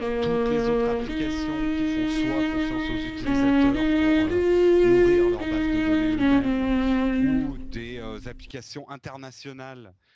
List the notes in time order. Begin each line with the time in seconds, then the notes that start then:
0.00 A#3
1.08 D#4
3.25 C#4
3.75 D#4
4.29 F4
5.40 D#4
6.19 C#4
6.42 C4